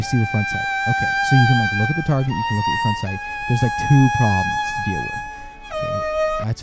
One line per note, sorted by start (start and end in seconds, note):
0.00 2.28 G5
2.29 3.05 A#5
3.06 5.71 G#5
5.71 6.44 D#5